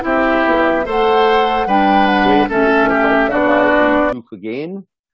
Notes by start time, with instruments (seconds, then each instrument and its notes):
0.00 bassoon C4, clarinet E4, oboe G4, flute E5
0.45 bassoon B3
0.84 bassoon A3, clarinet A4, oboe C5, flute F#5
1.66 bassoon G3, clarinet D4, oboe B4, flute G5
2.05 flute F#5
2.48 bassoon A3, clarinet C#4, oboe A4, flute E5
2.89 oboe G4
3.29 bassoon B3, clarinet D4, oboe F#4, flute D5